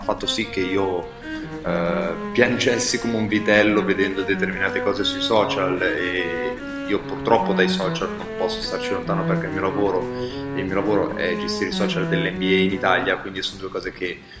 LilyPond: \new Staff \with { instrumentName = "cello" } { \time 4/4 \tempo 4 = 146 cis'8 c'8 ais2 dis'8 dis8 | f8 fis8 gis4 cis'8 b8 ais4 | gis4 fis8 gis8 ais8 fis8 b4 | cis'4 cis4 dis'8 cis'8 b4 |
cis'4 cis4 fis4 e8 gis8 | a4 b4 e4 dis8 cis8 | b,4 cis4 dis4 gis4~ | gis8 fis8 e4 fis4 b,4 | }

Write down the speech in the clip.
fatto sì che io eh, piangessi come un vitello vedendo determinate cose sui social e io purtroppo dai social non posso starci lontano perché il mio lavoro, il mio lavoro è gestire i social dell'NBA in Italia, quindi sono due cose che